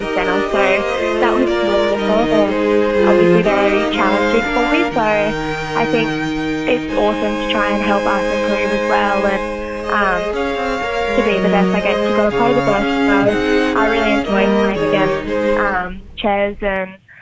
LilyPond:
<<
  \new Staff \with { instrumentName = "violin" } { \time 4/4 \tempo 4 = 122 dis''2. d''4 | dis''4 c''2 dis''4 | f''2 g''2~ | g''2 gis''2~ |
gis''1 | dis''4 f''2 dis''4~ | dis''4 f''2 fis''4 | f''4 dis''4 cis''4 c''4 | }
  \new Staff \with { instrumentName = "violin" } { \time 4/4 ais'4 c''2 ais'4~ | ais'4 gis'2 g'4 | c''4 ais'2.~ | ais'2 c''2~ |
c''1~ | c''4 cis''2. | c''4 cis''4 gis'2~ | gis'4 ais'4 gis'8 g'8 gis'4 | }
  \new Staff \with { instrumentName = "viola" } { \time 4/4 g'2 f'2 | dis'2 f'4 dis'4~ | dis'4 d'4 dis'2~ | dis'1~ |
dis'1 | gis'2 ais'2 | gis'2 cis'4 dis'4 | cis'4 ais4 dis'2 | }
  \new Staff \with { instrumentName = "cello" } { \time 4/4 dis'8 d'8 c'8 ais8 a4 ais8 gis8 | g8 dis8 gis4 g8 f8 c'8 ais8 | gis4 ais4 dis2~ | dis2 gis2~ |
gis1~ | gis4 cis'8 c'8 ais8 gis8 fis4 | gis4 cis4 cis'4 c'4 | cis'4 g4 dis4 gis4 | }
>>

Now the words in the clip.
a centre. So that was new and different, and obviously very challenging for me. So I think it's awesome to try and help us improve as well, and um, to be the best. I guess you've got to play the best. So I really enjoy playing against um, Ches and